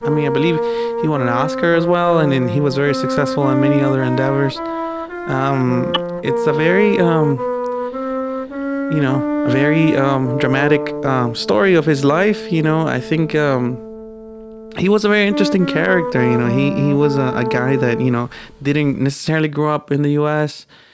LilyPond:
\new Staff \with { instrumentName = "bassoon" } { \time 4/4 \tempo 4 = 106 ais2 c'4 f4~ | f4 c'4 d'4 dis'4 | e'4 f'4 f4 ais4~ | ais4 b4 c'4 cis'4 |
d'2 d2 | a1~ | a2. d'8 cis'8 | b8 a8 g4 a2 | }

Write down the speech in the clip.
I mean, I believe he won an Oscar as well, and then he was very successful in many other endeavors. Um, it's a very, um, you know, a very um, dramatic um, story of his life. You know, I think um, he was a very interesting character. You know, he he was a, a guy that you know didn't necessarily grow up in the U.S